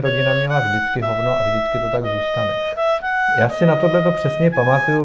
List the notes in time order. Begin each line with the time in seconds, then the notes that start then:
0.03 C#5
0.48 F#5
1.00 E5
2.02 D#5
2.75 E5
3.01 F#5
3.48 D#5
4.51 G#5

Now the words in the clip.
rodina měla vždycky hovno a vždycky to tak zůstane. Já si na tohle to přesně pamatuju,